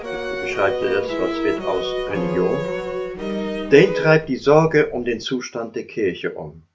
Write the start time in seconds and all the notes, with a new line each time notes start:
0.00 A#3 F#4 C#5 F#5
0.53 B3 B4 D#5
0.83 A#3
1.06 G#3 E4 E5
1.33 A#4
1.56 F#3 F#4 B4 D#5
2.12 F3 G#4 C#5
2.64 F#3 F#4
3.16 G3 D#4 A#4 D#5
3.69 G#3 G#4 B4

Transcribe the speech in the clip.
beschreibt er es, was wird aus Religion, den treibt die Sorge um den Zustand der Kirche um.